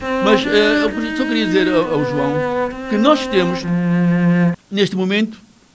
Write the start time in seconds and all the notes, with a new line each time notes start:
0.00 C4
0.43 D4
0.91 D#4
1.83 B3
2.71 C4
3.62 F3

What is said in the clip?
Mas uh, eu só queria dizer ao, ao, João que nós temos, neste momento,